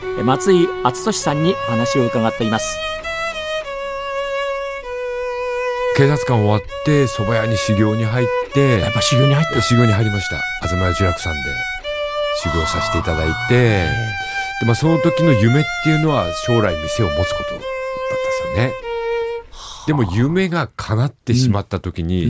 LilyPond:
\new Staff \with { instrumentName = "violin" } { \time 4/4 \tempo 4 = 99 fis'2 cis''2 | dis''4 e''8 dis''8 cis''2 | b'2. cis''4~ | cis''4. b'8 cis''8 d''4 e''8~ |
e''8 fis''4 e''4 fis''4 d''8~ | d''8 e''4 fis''4 g''4.~ | g''8 c''4 f''4 dis''4 d''8~ | d''4 c''2 ais'4 | }